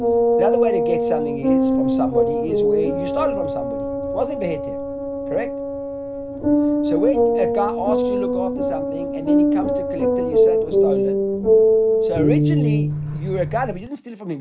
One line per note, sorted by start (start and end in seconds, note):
0.00 1.42 A#3
1.42 2.11 C4
2.11 2.47 A#3
2.48 2.83 G#3
2.83 6.41 C#4
6.43 7.13 D4
7.13 7.84 A#3
7.85 8.55 B3
8.55 9.25 C#4
9.25 9.61 D4
9.63 9.98 C#4
9.99 10.31 B3
10.31 10.67 A3
10.71 11.42 G3
11.43 12.15 A3
12.15 12.86 D3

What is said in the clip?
Another way to get something is from somebody is where you it from somebody. It wasn't beheter, correct? So when a guy asks you to look after something and then he comes to collect it and you say it was stolen, so originally you were a gunner, but you didn't steal it from him.